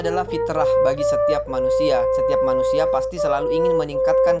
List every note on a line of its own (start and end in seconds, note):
0.00 0.24 G#4
0.27 0.51 A#4
0.53 0.96 C5
0.96 1.44 D5
1.46 3.15 C5
3.16 3.38 D5
3.38 3.86 B4
3.91 4.39 C5